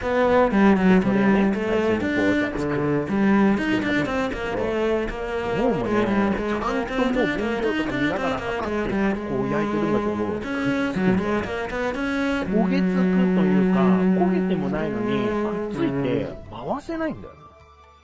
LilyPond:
\new Staff \with { instrumentName = "cello" } { \time 4/4 \tempo 4 = 118 b4 g8 fis8 g4 a4 | d'4 d4 g4 dis'8 d'8 | c'8 ais8 a4 ais4. gis8 | g8 gis8 ais8 c'8 d'8 ais8 dis'8 d'8 |
c'8 ais8 gis8 g8 gis2~ | gis8 cis'4 fis8 gis8 ais8 b8 cis'8~ | cis'8 fis2.~ fis8~ | fis4 gis2 cis4 | }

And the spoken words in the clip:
うん。で、それをね、最初にこう、じゃあ作る、つって、作り始めたんだけど、どうもね、ちゃんともう分量とか見ながら測って、こう焼いてるんだけど、くっつくんだよね。焦げつくというか、焦げてもないのに、くっついて回せないんだよね。